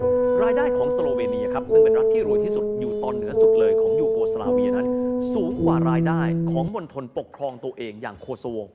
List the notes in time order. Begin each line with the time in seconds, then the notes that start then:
0.00 B3
1.69 A3
2.22 G#3
3.32 A3
4.44 B3
5.58 E3